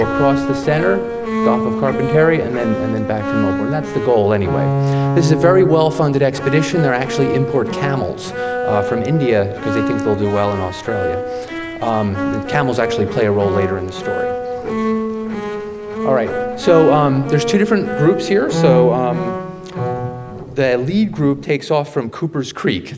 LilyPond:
\new Staff \with { instrumentName = "double bass" } { \time 4/4 \tempo 4 = 94 cis'4 ais4 a4 ais4 | c'4 cis'4 gis4 cis4~ | cis2 cis'8 b8 ais4 | fis4 b2 cis'4 |
dis'4 b4 e'8 dis'8 cis'8 b8 | ais8 gis8 fis4 b4 a4 | gis4 a8 b8 cis'4 ais4 | b4 e4 fis4 b,4 | }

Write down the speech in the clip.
across the center Gulf of Carpentaria, and then, and then back to Melbourne. That's the goal, anyway. This is a very well funded expedition. They actually import camels uh, from India because they think they'll do well in Australia. Um, and camels actually play a role later in the story. All right, so um, there's two different groups here. So um, the lead group takes off from Cooper's Creek.